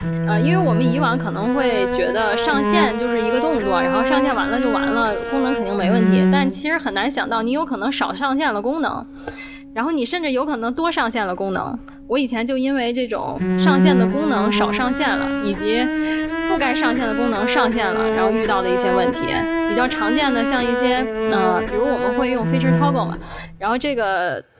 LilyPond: \new Staff \with { instrumentName = "cello" } { \time 4/4 \tempo 4 = 83 e2 b4 ais8 gis8 | ais4 c'4 cis'4 ais4 | fis4 cis'2.~ | cis'1~ |
cis'2~ cis'8 fis4 gis8~ | gis8 cis'4 dis'4 e'8 dis'8 cis'8 | b8 a4 b4 e'4 dis'8 | cis'8 b8 a4 b4 e4 | }